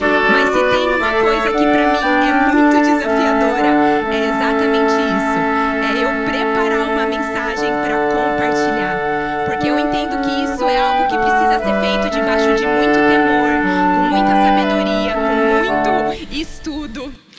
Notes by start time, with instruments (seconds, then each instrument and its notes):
0.00 bassoon D4, clarinet F#4, oboe A4, flute D5
0.25 bassoon C#4
0.52 bassoon B3, oboe B4
0.78 oboe D5
0.99 bassoon A3, clarinet A4, flute E5
1.24 oboe C#5
1.51 bassoon D4, oboe D5, flute F#5
2.01 bassoon B3, clarinet D4, flute G5
2.26 bassoon C#4
2.51 bassoon D4, oboe A4, flute A5
3.02 bassoon A3, clarinet C#4, flute E5
3.50 bassoon D3, clarinet D4, flute F#5
4.00 bassoon A3, clarinet C#4, flute E5
7.54 bassoon D3, clarinet D4, flute F#5
9.59 bassoon D4
10.08 bassoon C#4
10.56 bassoon B3, oboe B4, flute G5
11.09 bassoon A3, oboe F#4, flute F#5
11.57 bassoon G3, oboe B4, flute E5
12.10 bassoon A3, clarinet C#4, oboe A4
12.59 bassoon D3, clarinet D4, flute F#5
13.62 bassoon F#3, flute A5
14.09 bassoon G3, oboe B4, flute G5
14.62 flute E5
15.12 bassoon A3, clarinet C#4, oboe A4
15.64 bassoon D3, clarinet A3, flute F#5